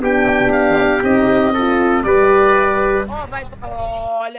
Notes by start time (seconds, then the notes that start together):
0.00 B3 D4 G4 G5
0.52 F5
1.03 C4 D#4 D#5
1.53 F4 A4
2.03 G3 G4 B4 D5